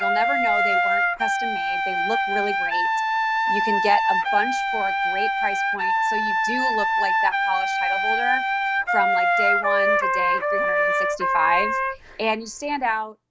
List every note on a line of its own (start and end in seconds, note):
0.00 1.15 F5
1.19 2.70 G5
2.70 4.24 A5
4.24 5.78 G5
5.78 7.31 A5
7.31 8.85 G5
8.86 9.63 F5
9.63 10.01 D5
10.01 10.39 C5
10.41 11.17 D5
11.20 11.97 C5